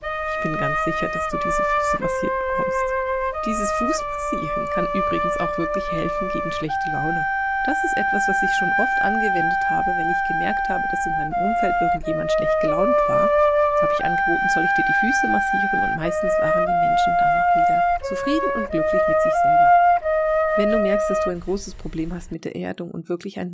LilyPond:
\new Staff \with { instrumentName = "flute" } { \time 4/4 \tempo 4 = 90 dis''2 d''4 c''4~ | c''4 dis''4 d''2~ | d''2 g''2~ | g''1~ |
g''4 f''4 dis''4 d''4~ | d''4 g''2. | dis''4 f''2 cis''4 | dis''4 f''4 dis''2 | }